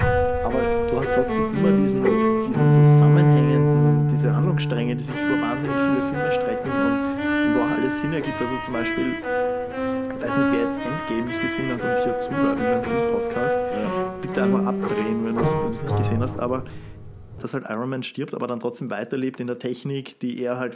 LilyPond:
\new Staff \with { instrumentName = "double bass" } { \time 4/4 \tempo 4 = 117 b4 ais4 b8 a8 g4 | a4 d2.~ | d2 d'4 cis'4 | b4 cis'4 d'2 |
dis'4 e'4 b4 c'4 | cis'4 dis'4 e'4 b4 | cis'8 b8 ais4 b4 fis4 | g4 gis4 dis4 gis,4 | }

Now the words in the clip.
aber du hast trotzdem immer diesen, diesen zusammenhängenden, diese Handlungsstränge, die sich über wahnsinnig viele Filme strecken und, und wo auch alles Sinn ergibt. Also zum Beispiel, ich weiß nicht, wer jetzt Endgame nicht gesehen hat und hier zuhört in einem Filmpodcast, ja. bitte einfach abdrehen, wenn du es wenn nicht gesehen hast, aber dass halt Iron Man stirbt, aber dann trotzdem weiterlebt in der Technik, die er halt